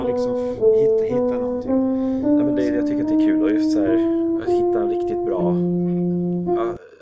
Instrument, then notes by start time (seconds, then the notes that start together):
tuba
0.00 B3
0.59 A3
1.09 B3
1.66 C4
2.22 D4
3.03 D#4
3.86 E4
4.45 F4
5.37 F3
6.46 F4